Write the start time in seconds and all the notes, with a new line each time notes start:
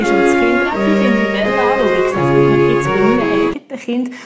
0.00 C#4 F4 G#4 F5
0.39 C#5
0.72 G3 A#4 D#5
1.42 G#3 G#4 C5
1.79 F#4
2.10 C#3 F4 G#4 C#5
2.84 F#3 F#4 A#4
3.18 E4 G#4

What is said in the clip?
ist und das Kind relativ individuell anschauen. Ich sehe es jetzt bei meinen eigenen Kindern.